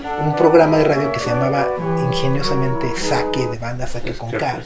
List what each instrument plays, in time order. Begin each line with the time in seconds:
0.00 saxophone D4 A4, double bass D4, flute F#5
0.29 double bass B3, saxophone D5
0.59 double bass G#3, saxophone B4, flute E5
0.88 double bass A#3, saxophone C#4 C#5
1.19 double bass B3, saxophone D4, flute D5
1.51 saxophone F#4 B4
1.77 double bass E3, saxophone G4, flute C#5
2.40 double bass F#3, saxophone F#4 A#4
2.68 saxophone E4
2.98 double bass G#3, saxophone D#4 G#4, flute B4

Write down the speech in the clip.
un programa de radio que se llamaba ingeniosamente Saque de banda Saque Es con K,